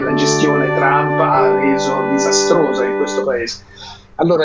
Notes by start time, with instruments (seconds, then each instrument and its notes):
0.00 tuba D3, trombone A3, horn F#4, trumpet D5
0.67 trombone D4
1.32 tuba G3, horn G4, trumpet B4